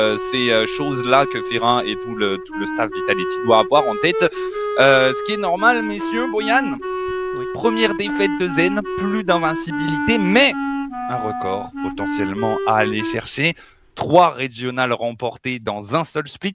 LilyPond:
\new Staff \with { instrumentName = "clarinet" } { \time 4/4 \tempo 4 = 146 fis'1~ | fis'2 dis'4 fis'4~ | fis'4 gis'4 a'8 fis'8 gis'4~ | gis'4. dis'4 e'4 cis'8~ |
cis'8 fis'2 e'4 d'8~ | d'8 cis'4 fis'4 e'4 d'8~ | d'4. cis'4 b4.~ | b8 cis'8 d'4 g'4 fis'8 e'8 | }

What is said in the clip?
ces choses-là que Ferrin et tout le tout le staff Vitality doit avoir en tête. ce qui est normal, messieurs, Boyan? Première défaite de Zen, plus d'invincibilité, mais un record potentiellement à aller chercher. Trois régionales remportées dans un seul split.